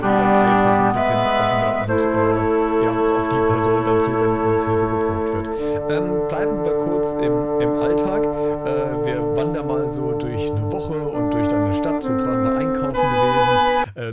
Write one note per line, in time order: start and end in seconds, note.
0.00 0.93 G3
0.00 1.86 B3
0.00 0.93 D4
0.00 0.92 G4
0.93 1.86 G#3
0.93 1.87 B4
0.93 1.87 E5
1.87 5.57 A3
1.87 5.55 E4
1.87 12.93 A4
1.87 2.33 C5
2.34 5.55 C#5
5.55 11.11 D3
5.55 13.84 D4
5.55 12.94 F#5
11.11 12.02 D4
12.02 12.94 C4
12.93 13.84 B3
12.93 13.84 B4
12.93 13.84 G#5